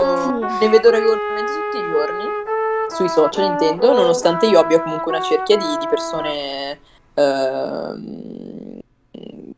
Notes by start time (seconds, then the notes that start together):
0.00 C#4
0.41 F#4
0.86 G#4
2.46 A4
2.91 E4
3.34 D4
3.78 B3
4.22 E4
5.09 F#4
5.51 E4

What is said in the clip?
Sì. ne vedo regolarmente tutti i giorni, sui social intendo, nonostante io abbia comunque una cerchia di, di persone ehm,